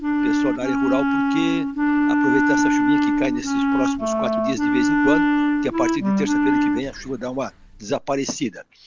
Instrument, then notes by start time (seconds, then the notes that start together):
clarinet
0.00 D4
0.60 C#4
1.73 D4
3.41 C#4
3.97 A3
4.56 D4
5.69 E4
5.98 G3
6.24 D4